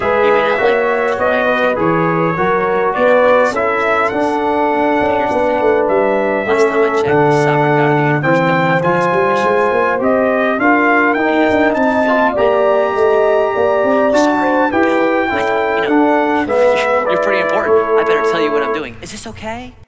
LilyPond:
<<
  \new Staff \with { instrumentName = "trumpet" } { \time 4/4 \tempo 4 = 102 e''2 dis''4 cis''4~ | cis''4 d''4 e''4 fis''4~ | fis''2 e''2 | fis''2 g''4 gis''4~ |
gis''4 dis''4 f''4 g''4 | a''4 ais''2. | a''4 g''2 fis''4 | e''4 d''4 cis''2 | }
  \new Staff \with { instrumentName = "horn" } { \time 4/4 b'4 cis''4. b'4. | ais'4 b'4 a'2~ | a'4 b'2 a'4~ | a'2 c''2~ |
c''2 ais'2 | dis''4 d''4 dis''4 d''4~ | d''8 c''8 b'4 a'2 | b'2 a'2 | }
  \new Staff \with { instrumentName = "trombone" } { \time 4/4 gis'4 fis'2 gis'4 | fis'2 e'4 d'4~ | d'2. cis'4 | d'2 c'4 f'4~ |
f'4 g'4 f'4 dis'4~ | dis'8 f'8 g'2. | fis'4 g'4 e'4 d'4 | b4 e'2. | }
  \new Staff \with { instrumentName = "tuba" } { \time 4/4 gis4 ais4 b4 e4 | fis4 b4 cis'4 d'4~ | d'8 cis'8 b8 a8 g4 a4 | d2 e4 f8 g8 |
gis8 ais8 c'4 d'4 dis'8 d'8 | c'4 ais4 a4 ais8 c'8 | d'4 e'4 cis'4 d'4 | gis2 a2 | }
>>